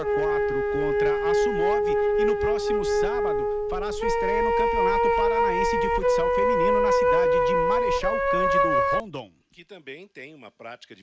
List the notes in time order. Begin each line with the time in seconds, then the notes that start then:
0.00 G#4
4.00 A#4
6.00 B4
8.01 C#5